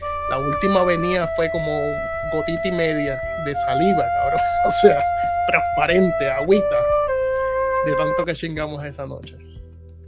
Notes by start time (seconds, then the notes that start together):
0.00 D5
1.18 E5
3.52 F5
5.87 E5
6.50 D5
7.07 C5